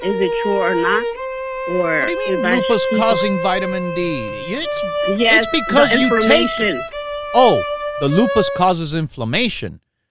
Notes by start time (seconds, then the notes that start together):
0.00 A#4
1.15 C5
4.63 D5
5.18 E5
6.92 D5
8.09 C#5